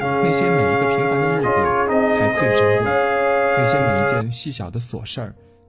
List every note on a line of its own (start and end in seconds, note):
0.00 1.41 C#3
0.00 1.41 C#4
0.00 2.34 G#4
0.00 1.41 F5
1.42 1.89 C#4
1.42 1.87 F4
1.42 1.64 D#5
1.64 1.88 C#5
1.87 2.34 C4
1.87 2.34 D#4
1.87 2.83 D#5
2.34 2.81 G#3
2.34 4.21 G#4
2.34 2.83 C5
2.83 3.77 C#4
2.83 4.21 C#5
2.83 4.21 F5
3.79 4.21 C#3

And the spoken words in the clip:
那些每一个平凡的日子才最珍贵，那些每一件细小的琐事儿，